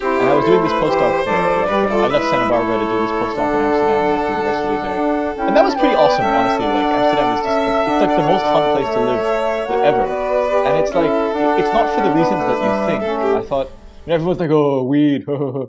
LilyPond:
<<
  \new Staff \with { instrumentName = "flute" } { \time 4/4 \tempo 4 = 143 c''2. d''4~ | d''4 e''4 cis''2 | fis''1~ | fis''8. g''8. a''16 g''2 fis''16~ |
fis''4.~ fis''16 e''4 fis''4~ fis''16~ | fis''4 e''2 fis''4 | d''2 e''4 fis''4~ | fis''2 e''2 | }
  \new Staff \with { instrumentName = "violin" } { \time 4/4 g'4 a'8 b'8 c''2 | b'8 a'8 b'4 a'2~ | a'1~ | a'4.~ a'16 d''4 e''4 d''16~ |
d''4.~ d''16 e''4. d''16 cis''16 d''16~ | d''4 cis''2. | b'2 a'2~ | a'4 b'2 a'8 g'8 | }
  \new Staff \with { instrumentName = "saxophone" } { \time 4/4 e'2 g'4 a'4 | g'8 f'8 e'2. | d'1~ | d'8. e'4 b'4 a'4~ a'16~ |
a'1~ | a'2. fis'4~ | fis'4 g'4 e'4 d'4~ | d'2. cis'4 | }
  \new Staff \with { instrumentName = "bassoon" } { \time 4/4 c'8 b8 a4 e4 f4 | g4 gis4 a2 | d2.~ d8. d'16~ | d'8. cis'4 b4 cis'4 d'16~ |
d'4.~ d'16 cis'4 d'4~ d'16 | d4 a2 ais4 | b2 cis'4 d'4~ | d'8 cis'8 b8 a8 g4 a4 | }
>>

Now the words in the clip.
and I was doing this postdoc there. Like uh, I left Santa Barbara to do this postdoc in Amsterdam at the university there, and that was pretty awesome, honestly. Like Amsterdam is just like it's like the most fun place to live ever, and it's like it's not for the reasons that you think. I thought you know everyone's like oh weed,